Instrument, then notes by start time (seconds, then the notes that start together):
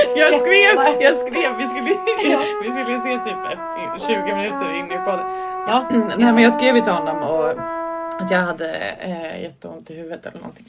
trombone
0.00 B3
1.33 F#4
2.22 G#4
2.66 F#4
3.55 E4
4.01 D4
4.48 C#4
4.89 F#4
5.77 E4
6.20 D4
7.34 B3
7.56 E4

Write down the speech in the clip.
Jag skrev, jag skrev, vi skulle, Ja. vi skulle ses typ efter 20 minuter in i podden. Ja, Nej men jag skrev ju till honom och att jag hade eh, jätteont i huvudet eller någonting.